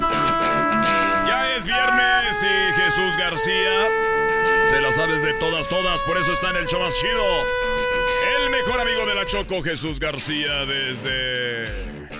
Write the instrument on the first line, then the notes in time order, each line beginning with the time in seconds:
oboe
0.00 E4
1.69 F#4
2.22 G#4
3.34 A4
5.56 C#5
6.64 B4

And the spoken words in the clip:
Ya es viernes y Jesús García se la sabes de todas, todas, por eso está en el show más chido. El mejor amigo de la Choco, Jesús García, desde